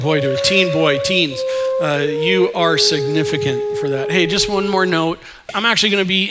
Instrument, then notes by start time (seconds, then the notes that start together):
horn
0.00 C#5
1.29 C5
1.92 A#4
2.55 G#4